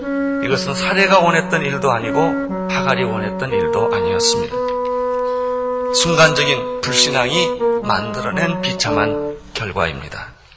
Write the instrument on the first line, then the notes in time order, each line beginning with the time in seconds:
bassoon
0.00 C#4
0.49 F#3
2.01 C#4
2.48 F#3
3.49 A#3
4.49 B3
6.82 B2
7.30 B3
7.59 A#3
7.81 G#3
8.31 F#3
8.84 D3